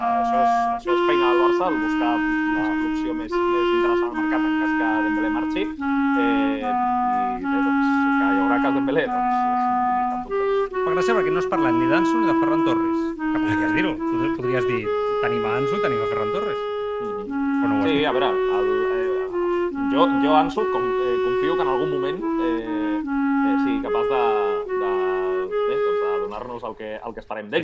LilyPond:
\new Staff \with { instrumentName = "clarinet" } { \time 4/4 \tempo 4 = 73 ais4 f'4 dis'2 | f'4 dis'2 cis'4 | b4 cis'2 b4~ | b8 g'8 fis'4 e'2 |
dis'4 e'8 fis'8 gis'2~ | gis'4 cis'4 fis'4. f'8 | cis'4 fis'2 e'8 dis'8 | cis'4 gis'4 fis'4 gis'4 | }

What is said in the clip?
això és, això és feina del Barça, el buscar la- l'opció més, més interessant al mercat en cas que Dembélé marxi, eh, i bé, doncs, que hi haurà cas Dembélé, doncs no en tinguis cap dubte. Fa gràcia perquè no has parlat ni d'Ansu ni de Ferran Torres. Que podries dir-ho. Podries dir, tenim a Ansu, tenim a Ferran Torres. Mm -hmm. Però no ho has Sí, dit. a veure, el, eh, jo, jo Ansu, com, eh, confio que en algun moment eh, eh, sigui capaç de, de, bé, doncs de donar-nos el que, el que esperem d'ell.